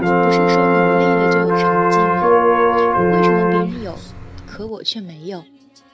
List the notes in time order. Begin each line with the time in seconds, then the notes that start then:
0.00 F3 C4 A4 F5
1.48 F4 C5
2.21 A#3 A#4 C#5
2.93 F3 A4 C5